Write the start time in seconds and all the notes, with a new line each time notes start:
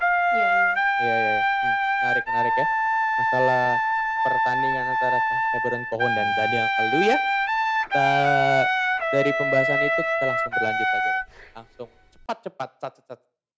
0.00 F5
0.75 G5
2.25 A5
5.99 G5
7.47 A5
7.91 G5
8.24 F#5
9.00 E5
10.51 F#5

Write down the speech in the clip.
Iya, iya. iya iya iya. Hmm, menarik menarik ya. Masalah pertandingan antara Sasha Baron Cohen dan Iya. Daniel Kaluuya. Kita dari pembahasan itu kita langsung berlanjut aja deh. Langsung cepat-cepat, cat-cat.